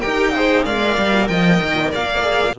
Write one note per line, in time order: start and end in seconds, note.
0.00 0.65 D#4
0.00 0.34 G4
0.00 0.32 A#4
0.00 0.63 G5
0.35 0.64 G#4
0.35 0.65 C5
0.64 0.96 G#3
0.64 2.21 A#4
0.64 1.28 D5
0.64 1.27 F5
0.97 1.29 G3
1.27 1.60 F3
1.27 1.91 D#5
1.27 1.90 G5
1.62 1.93 D#3
1.91 2.53 A#3
1.91 2.53 D5
1.91 2.53 F5
2.21 2.52 G#4